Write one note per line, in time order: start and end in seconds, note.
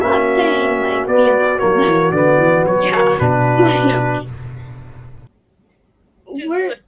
0.00 1.06 A#3
0.00 1.08 C#4
0.00 4.27 F#4
0.00 1.06 E5
1.06 1.60 B3
1.06 1.59 B3
1.06 1.59 D5
1.59 1.85 F#3
1.59 2.12 A#3
1.59 2.11 C#5
1.85 2.11 E3
2.11 2.38 D3
2.11 2.92 B3
2.11 2.64 D5
2.38 2.64 E3
2.65 3.18 F#3
2.65 3.18 C#5
2.93 3.19 A#3
3.18 4.26 B2
3.18 4.25 D4
3.18 4.25 B4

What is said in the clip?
not saying, like, be a nun. Yeah. like No. we're